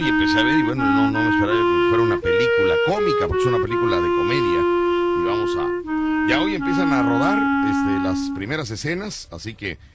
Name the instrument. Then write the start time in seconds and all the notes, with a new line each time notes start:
clarinet
0.00 D#4
0.75 C#4
1.11 D#4
1.47 F4
2.22 A#4
2.92 G#4
3.28 F#4
3.67 F4
5.83 D#4
6.57 C#4